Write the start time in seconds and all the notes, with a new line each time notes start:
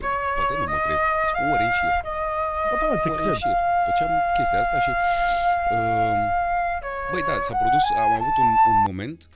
0.02 C#5
0.67 D#5
1.34 F5
2.03 D#5
3.41 F5
6.82 C#5
7.51 F#5
7.83 G#5
8.18 A5